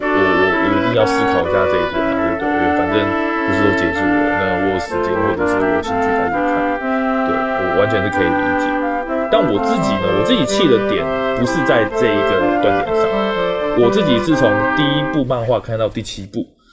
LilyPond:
<<
  \new Staff \with { instrumentName = "flute" } { \time 4/4 \tempo 4 = 126 d''4 e''4 fis''4 d''4 | e''4 fis''4 e''2~ | e''16 f''2 c''4 d''8 e''16~ | e''16 f''2 e''4.~ e''16~ |
e''4 g''4. f''8 e''4 | f''8 e''8 d''2 e''4 | c''4 e''4 f''4 e''4 | d''2 c''2 | }
  \new Staff \with { instrumentName = "oboe" } { \time 4/4 a'4. b'8 cis''4 b'4~ | b'8 a'2.~ a'8~ | a'2~ a'8. g'8 f'8 g'16~ | g'16 a'4 g'2~ g'8.~ |
g'1 | c''2 b'4 c''4 | g'4 c''4. b'8 c''4~ | c''4 b'4 g'2 | }
  \new Staff \with { instrumentName = "clarinet" } { \time 4/4 fis'4 e'4 cis'4 fis'4 | e'4 d'4 e'2~ | e'16 d'2 f'8 e'8 d'8.~ | d'16 c'4 d'4 c'4.~ c'16~ |
c'4 d'2 e'8 d'8 | c'4 a'4 g'2 | e'4 a'8 g'8 f'8 g'8 a'4~ | a'4 g'8 f'8 dis'2 | }
  \new Staff \with { instrumentName = "bassoon" } { \time 4/4 d'4 cis'4 ais4 b4 | cis'4 d'2 cis'4~ | cis'16 d'2 a4 ais8.~ | ais16 a4 b4 c'4.~ c'16~ |
c'4 b2 c'8 b8 | a8 g8 f4 g4 c4~ | c4 a4 d'4 a8 g8 | f8 d8 g4 c2 | }
>>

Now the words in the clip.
我我我一定要思考一下这一点嘛，对不对？因为反正故事都结束了，那我有时间或者是我兴趣再去看，对，我完全是可以理解。但我自己呢，我自己气的点不是在这一个断点上。我自己是从第一部漫画看到第七部，